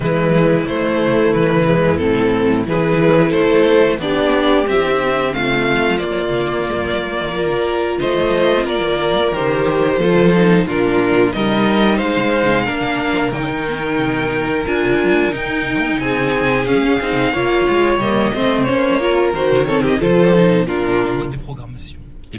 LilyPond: <<
  \new Staff \with { instrumentName = "violin" } { \time 4/4 \tempo 4 = 90 b'4 c''4 b'4 a'4 | b'4 c''4 d''4 e''4 | f''4 d''2. | dis''4 d''4 c''2 |
ais'4 dis''4 f''2 | g''2 gis''4 g''4 | gis''4 f''2 dis''4 | cis''4 c''8 cis''16 dis''16 c''4 ais'4 | }
  \new Staff \with { instrumentName = "violin" } { \time 4/4 e'1 | gis'4 a'4 g'2 | f'2. ais'4 | c''4 ais'2 a'4 |
f'4 ais'4 c''4 ais'4~ | ais'1 | gis'2 cis''4. c''8~ | c''8 ais'4 a'16 g'16 a'4 f'4 | }
  \new Staff \with { instrumentName = "viola" } { \time 4/4 gis4 a4. gis8 c'4 | e'2 d'4 c'4~ | c'4 ais2 f'4~ | f'2 g'4 f'8 dis'8 |
d'4 dis'2 d'4 | dis'2 f'4 dis'4~ | dis'4 cis'8 dis'8 f'4 ais8 c'8 | cis'8 f'8 fis'8 c'8 f'8 dis'8 d'4 | }
  \new Staff \with { instrumentName = "cello" } { \time 4/4 e4 a4 e4 a,4 | e4 a4 b4 c'4 | a4 ais2. | a4 ais4 dis4 f4 |
ais,4 g4 gis4 ais4 | dis2 d'4 dis'4 | c'4 cis'8 c'8 ais8 gis8 g8 a8 | ais4 dis4 f4 ais,4 | }
>>